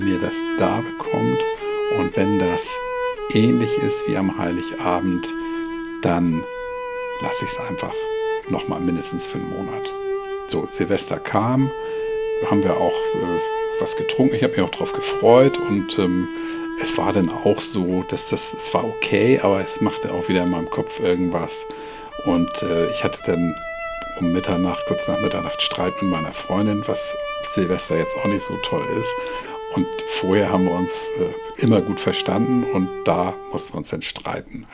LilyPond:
\new Staff \with { instrumentName = "violin" } { \time 4/4 \tempo 4 = 57 e'4 a'8 gis'8 a'8 b'8 gis'4 | e'2 b'4. a'8 | g'2. a'4~ | a'2 g'8 f'8 e'4~ |
e'4 a'2.~ | a'4 d''4 e''4 d''4~ | d''8 cis''8 d''4. c''8 b'4 | a'2 g'2 | }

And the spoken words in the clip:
mir das da bekommt. Und wenn das ähnlich ist wie am Heiligabend, dann lasse ich es einfach nochmal mindestens für einen Monat. so, Silvester kam, haben wir auch äh, was getrunken. Ich habe mich auch darauf gefreut und ähm, es war dann auch so, dass das, es war okay, aber es machte auch wieder in meinem Kopf irgendwas. Und äh, ich hatte dann um Mitternacht, kurz nach Mitternacht Streit mit meiner Freundin, was Silvester jetzt auch nicht so toll ist. Und vorher haben wir uns äh, immer gut verstanden und da mussten wir uns dann streiten.